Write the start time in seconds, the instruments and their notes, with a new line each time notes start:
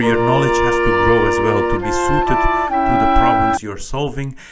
0.00 bassoon A#3, clarinet F4, oboe D5, flute A#5
1.78 bassoon F4, oboe C5, flute A5
2.24 bassoon E4, oboe D5
2.68 bassoon C#4, clarinet E4, oboe E5, flute G5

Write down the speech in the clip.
your knowledge has to grow as well to be suited to the problems you're solving,